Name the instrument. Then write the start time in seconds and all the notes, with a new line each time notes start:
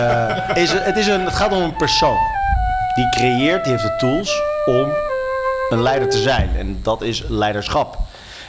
flute
0.00 F#5
1.74 A5
2.34 G5
2.54 F#5
3.38 E5
4.25 D5
5.08 C5
5.74 B4
5.84 A4
5.93 G4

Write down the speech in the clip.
is, het, is een, het gaat om een persoon. Die creëert, die heeft de tools om een leider te zijn. En dat is leiderschap.